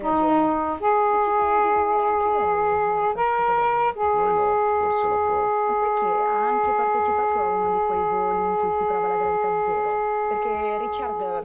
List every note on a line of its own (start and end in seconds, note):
0.01 0.79 D#4
0.79 3.15 G#4
3.15 3.94 A#4
3.94 11.44 G#4